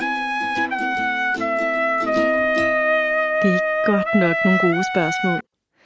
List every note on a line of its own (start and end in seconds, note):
0.00 0.67 G#5
0.70 1.37 F#5
1.39 2.05 E5
2.05 4.05 D#5
4.05 4.72 E5
4.73 5.40 F#5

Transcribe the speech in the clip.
Godt nok nogle gode spørgsmål.